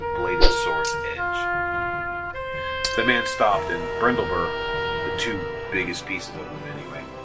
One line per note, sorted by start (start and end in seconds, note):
0.00 1.16 A#4
1.16 2.33 F4
2.33 3.50 C5
3.50 5.85 A#4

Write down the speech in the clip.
bladed sword's edge. The man stopped, and Brindleber, the two biggest pieces of him anyway,